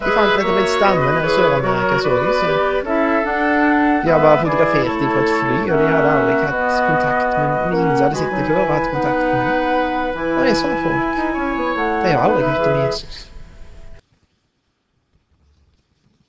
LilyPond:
<<
  \new Staff \with { instrumentName = "flute" } { \time 4/4 \tempo 4 = 148 e''2 dis''4 cis''4~ | cis''4 d''2 e''4 | fis''2 e''4 d''4 | cis''2 e''2 |
dis''2. fis''4 | gis''2 fis''2~ | fis''4 gis''2.~ | gis''4 fis''4. e''4. | }
  \new Staff \with { instrumentName = "oboe" } { \time 4/4 b'4 cis''4. b'4. | ais'4 b'2 a'4~ | a'2 b'4 gis'4 | a'2 fis'2~ |
fis'1 | b'1~ | b'1 | cis''2 b'2 | }
  \new Staff \with { instrumentName = "clarinet" } { \time 4/4 gis'4 fis'2 gis'4 | fis'2 g'4 e'4 | d'2 b4 e'4~ | e'2 cis'2 |
b2. cis'4 | fis'8 dis'8 e'4 dis'2~ | dis'4 e'2.~ | e'2 dis'4 gis'4 | }
  \new Staff \with { instrumentName = "bassoon" } { \time 4/4 gis4 ais4 b4 e4 | fis4 b2 cis'4 | d'2 gis4 e4 | a2 ais2 |
b2. ais4 | gis8 fis8 e4 b2~ | b4 e2 e'8 dis'8 | cis'8 b8 a4 b4 e4 | }
>>